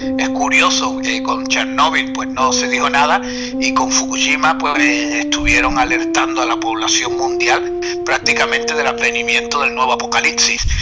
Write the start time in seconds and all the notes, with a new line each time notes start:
0.00 C4
2.36 B3
3.51 C4
4.73 D4
5.86 E4
7.04 F4
8.22 A#3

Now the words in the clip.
es curioso que con Chernóbil pues no se dijo nada y con Fukushima pues estuvieron alertando a la población mundial prácticamente del aprenimiento del nuevo apocalipsis.